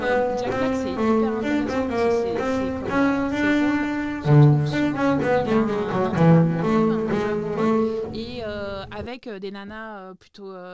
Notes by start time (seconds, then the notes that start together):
0.00 B3
0.50 C4
0.96 A3
1.42 D4
1.68 C4
1.89 A#3
2.38 C4
2.89 C#4
3.31 D4
4.25 D3
4.71 D4
4.95 C#4
5.22 B3
5.46 A3
5.66 G#3
5.91 F#3
6.15 E3
6.62 A3
7.11 G#3
7.56 A3